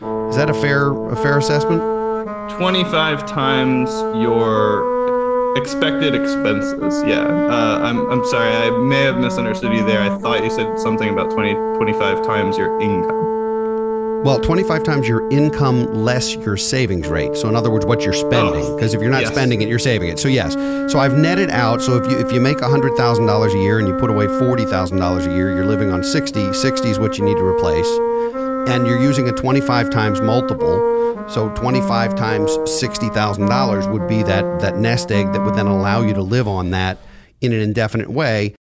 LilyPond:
\new Staff \with { instrumentName = "bassoon" } { \time 4/4 \tempo 4 = 53 a,4 a4 gis4 a4 | b4 cis'4 d'4 b4 | fis8 g8 a2.~ | a2. d4~ |
d2 cis'4 c'4 | ais4 c'4 cis'4~ cis'16 c'8. | ais4 c'4 cis'8 c'8 ais8 gis8 | g8 dis8 gis8 g8 f4 g4 | }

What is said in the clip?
Is that a fair a fair assessment? 25 times your expected expenses. Yeah. Uh, I'm, I'm sorry. I may have misunderstood you there. I thought you said something about 20, 25 times your income. Well, 25 times your income less your savings rate. So in other words, what you're spending. Because oh, if you're not yes. spending it, you're saving it. So yes. So I've netted out. So if you if you make $100,000 a year and you put away $40,000 a year, you're living on 60. 60 is what you need to replace. And you're using a 25 times multiple. So 25 times $60,000 would be that that nest egg that would then allow you to live on that in an indefinite way.